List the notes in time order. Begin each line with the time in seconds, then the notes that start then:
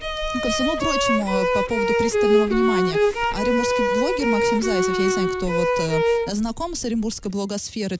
0.00 D#5
0.79 C#5
1.26 B4
1.69 A#4
2.11 G#4
2.50 F#4
2.92 G#4
3.13 A#4
3.35 B4
4.19 A#4
4.61 F#4
5.47 B4
5.88 A#4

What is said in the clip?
Ко всему прочему, по поводу пристального внимания, оренбургский блогер Максим Зайцев, я не знаю, кто вот э, знаком с оренбургской блогосферой,